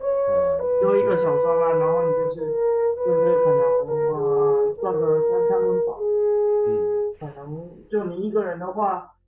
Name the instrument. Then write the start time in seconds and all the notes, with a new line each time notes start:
horn
0.00 C#5
0.59 B4
2.37 A#4
2.96 B4
3.87 A#4
4.14 G#4
4.78 A#4
5.96 G#4